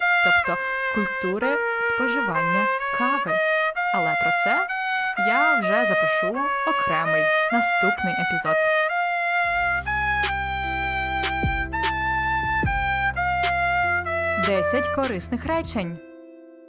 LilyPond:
\new Staff \with { instrumentName = "trumpet" } { \time 4/4 \tempo 4 = 128 f''4 c''2 ais'4~ | ais'4 c''4 cis''4 dis''4 | f''2 fis''4 f''4 | dis''4. cis''4. dis''4 |
f''4 fis''4 dis''4 f''4~ | f''4 gis''4 g''2~ | g''4 a''2 g''4 | f''2 e''4 d''4 | }